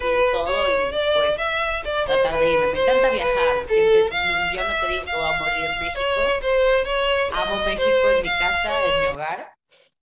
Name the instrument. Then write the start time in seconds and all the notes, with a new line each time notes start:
violin
0.00 B4
0.46 C#5
0.92 D5
1.37 E5
1.84 D5
2.07 C5
2.31 B4
2.74 C5
3.19 B4
3.68 A4
4.10 F5
4.57 E5
5.06 F5
5.95 C#5
6.42 C5
6.85 C#5
7.34 D#5
7.77 C5
8.24 F5
8.68 C#5